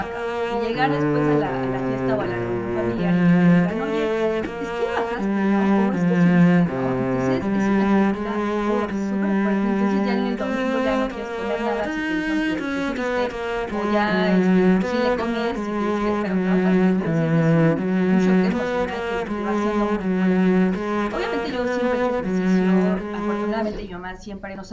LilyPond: \new Staff \with { instrumentName = "cello" } { \time 4/4 \tempo 4 = 81 ais4 d4 c4 ais,4 | f4 a4 ais4 g4 | f4 c4 g4 gis4 | g2 c'4 ais4 |
dis'4 cis'8 b8 ais8 gis8 fis4 | b8 ais8 gis4 fis4 e4 | fis4 b8 ais8 gis4 fis4 | gis8 ais8 b4 fis4 gis4 | }